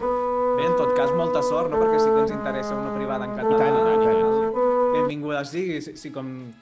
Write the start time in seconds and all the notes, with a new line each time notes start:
0.00 B3
1.71 A3
2.27 G#3
3.40 A3
4.52 B3